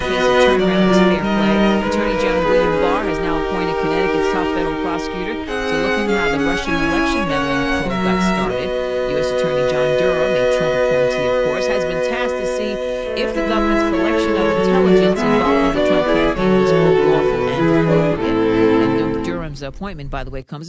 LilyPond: <<
  \new Staff \with { instrumentName = "violin" } { \time 4/4 \tempo 4 = 99 dis''4 d''4 dis''4 b'4~ | b'4 ais'2.~ | ais'4 fis''4 f''8 fis''8 gis''4 | fis''4 e''4 dis''2~ |
dis''1~ | dis''2 e''4 cis''4~ | cis''8 d''8 e''4 d''4 cis''4 | b'2 a'2 | }
  \new Staff \with { instrumentName = "violin" } { \time 4/4 b'4 ais'2. | gis'4 g'2.~ | g'4 gis'2 cis''4~ | cis''4 ais'4 b'2~ |
b'1~ | b'2. a'4~ | a'4 gis'4 fis'8 gis'8 a'4~ | a'4 gis'4 e'2 | }
  \new Staff \with { instrumentName = "viola" } { \time 4/4 fis'4. f'8 dis'2~ | dis'1~ | dis'2 cis'4 e'4 | cis'4 fis'2.~ |
fis'1~ | fis'2 e'2 | fis'4 b8 cis'8 d'8 e'8 fis'4~ | fis'4 e'8 d'8 c'2 | }
  \new Staff \with { instrumentName = "cello" } { \time 4/4 b4 fis4 g4 gis8 ais8 | b8 cis'8 dis'2.~ | dis'4 c'4 cis'2 | ais4 fis4 b2~ |
b1~ | b4. a8 gis4 a8 gis8 | fis4 gis8 ais8 b4 fis8 e8 | d8 b,8 e4 a,2 | }
>>